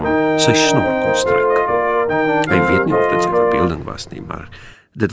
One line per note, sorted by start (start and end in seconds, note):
0.00 0.44 D#3
0.00 1.25 D#4
0.00 0.82 A#4
0.00 1.26 G5
0.44 0.63 D#4
0.63 0.83 D4
0.82 1.04 C4
0.82 1.64 C5
1.04 1.24 A#3
1.25 1.66 A3
1.25 2.07 F4
1.25 1.46 F5
1.48 1.67 D#5
1.67 2.08 A#3
1.67 2.49 A#4
1.67 2.08 D5
2.08 2.49 D#3
2.08 2.26 D#4
2.08 2.46 G5
2.26 2.47 D4
2.46 2.70 F3
2.46 2.89 C4
2.46 2.67 A4
2.46 2.87 F5
2.67 2.89 G3
2.67 2.87 A#4
2.89 3.10 A3
2.89 3.71 F4
2.89 3.10 C5
2.89 3.32 D#5
3.10 3.30 F3
3.10 3.30 A4
3.30 3.71 A#3
3.30 3.74 A#4
3.30 3.73 D5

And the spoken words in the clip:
hom sy snor kom stryk. Hy weet nie of dit sy verbeelding was nie, maar dit